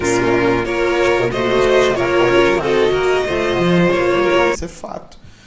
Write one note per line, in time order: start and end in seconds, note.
0.00 0.64 A#2
0.00 0.63 C#4
0.00 0.66 F4
0.00 0.65 A#4
0.63 1.30 A#3
0.63 1.29 F4
0.63 1.31 A#4
0.63 1.30 C#5
1.31 1.95 A3
1.31 1.94 F#4
1.31 1.96 C5
1.31 1.95 D#5
1.94 2.27 A#3
1.94 2.59 F4
1.94 2.61 A#4
1.94 2.60 C#5
2.28 2.57 C#4
2.57 2.90 C4
2.57 3.27 F#4
2.57 2.91 A4
2.57 3.91 D#5
2.91 3.23 A#3
2.91 3.24 A#4
3.25 3.58 A3
3.25 4.55 F4
3.25 4.22 C5
3.58 3.90 F3
3.91 4.55 A#3
3.91 4.55 C#5
4.22 4.54 A#4